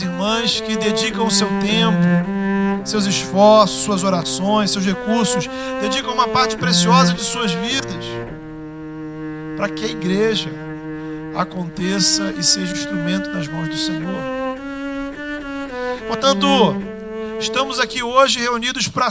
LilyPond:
\new Staff \with { instrumentName = "cello" } { \time 4/4 \tempo 4 = 107 c'8 b8 a4 g4 f4 | g4 c2.~ | c8. b4 c'4 a4 f16~ | f8. ais4 ais,4 dis4~ dis16~ |
dis1~ | dis4 dis'4 d'2 | dis'4 c'4 cis'4 d'8 cis'8 | b8 a8 g4 a2 | }